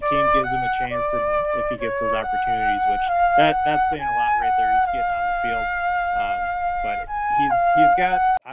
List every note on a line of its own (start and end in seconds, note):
0.01 0.43 D5
0.43 0.87 F#5
0.89 1.78 D5
1.78 2.22 C#5
2.22 3.08 F#5
3.08 3.50 F5
3.50 3.94 F#5
3.99 4.41 G#5
4.41 4.85 F#5
4.85 7.06 F5
7.07 7.50 G#5
7.50 7.94 F5
7.94 8.37 F#5